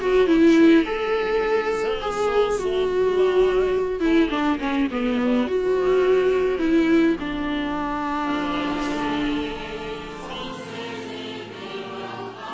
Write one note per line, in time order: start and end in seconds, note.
0.00 0.26 F#4
0.26 0.84 E4
0.85 2.00 A4
2.01 2.58 G#4
2.58 4.00 F#4
4.00 4.29 E4
4.29 4.58 D4
4.59 4.87 C#4
4.91 5.47 B3
5.47 6.58 F#4
6.58 7.16 E4
7.19 9.50 D4